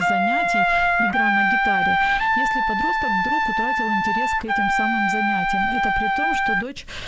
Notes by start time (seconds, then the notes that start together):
0.00 F5
1.13 G5
2.19 A5
4.47 G5